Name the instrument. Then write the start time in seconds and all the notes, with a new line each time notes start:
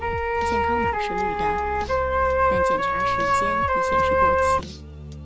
flute
0.00 A#4
0.92 G#4
1.88 C5
2.77 C#5
3.68 C5